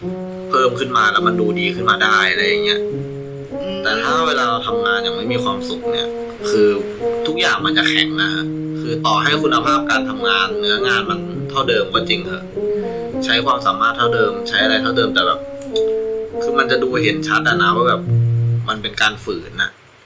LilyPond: \new Staff \with { instrumentName = "tuba" } { \time 4/4 \tempo 4 = 103 fis2 f4 fis4 | gis4 cis4 cis'4 b4 | ais4 b4 ais4 gis4 | ais4 dis2. |
dis'8 d'8 c'8 ais8 gis8 g8 f8 cis8 | fis8 f8 fis8 gis8 ais8 c'8 cis'4 | ais4 c'4 cis'4 a4 | ais4 dis4 f4 ais,4 | }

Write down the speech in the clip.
เพิ่มขึ้นมาแล้วมันดูดีขึ้นมาได้อะไรอย่างเงี้ยอืมแต่ถ้าเวลาเราทำงานอย่างไม่มีความสุขเนี่ยคือทุกอย่างมันจะแข็งนะฮะคือต่อให้คุณภาพการทำงาน เนื้องานมันเท่าเดิมก็จริงเหอะอืมใช้ความสามารถเท่าเดิม ใช้อะไรเท่าเดิมแต่แบบคือมันจะดูเห็นชัดอะนะว่าแบบมันเป็นการฝืนนะ